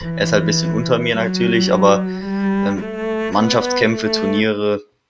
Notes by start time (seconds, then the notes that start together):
0.02 E3
1.12 F#3
2.21 G3
2.80 A3
3.33 B3
3.86 A3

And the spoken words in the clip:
Er ist halt ein bisschen unter mir natürlich, aber ähm, Mannschaftskämpfe, Turniere